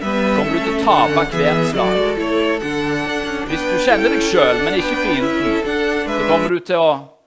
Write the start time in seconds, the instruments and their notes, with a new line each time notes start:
0.00 cello G3, viola B3, violin B4 E5
0.42 cello A3, viola C#4, violin A4
0.86 cello D3, viola D4, violin F#5
1.06 viola C#4
1.31 cello E3, viola B3, violin G#4 E5
1.72 cello F#3, viola F#4, violin A4 D5
1.95 cello G#3
2.15 cello A3, viola E4, violin C#5
2.60 cello D3, viola D4, violin F#5
3.05 cello D4
3.24 cello C#4
3.46 cello B3, violin B4 G5
3.87 cello C#4, viola E4, violin A4
4.34 viola D4, cello D4, violin F#5
4.76 cello B3, violin B4 G5
5.17 cello C#4, viola E4, violin E5
5.42 violin A4
5.64 viola D4, cello D4, violin F#5
6.05 cello G#3, violin B4 E5